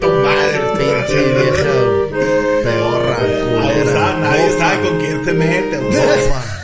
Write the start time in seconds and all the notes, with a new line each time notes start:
0.00 G3 G4 B4 D5
0.52 F#3 A4
0.77 B4
1.06 D3 G4 C5
1.33 F#4
1.56 G3 G4 A#4
2.08 G#3 D#4 C5
2.62 F4 A#4 D5
3.17 G3 D#4 D#5
3.67 G#3 G#4 C5
5.25 G3 A#4
5.77 G#3 G#4 C5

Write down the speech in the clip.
tu madre, pinche vieja pedorra, Güey, culera. abusada, nadie Bofa. sabe con quién se mete,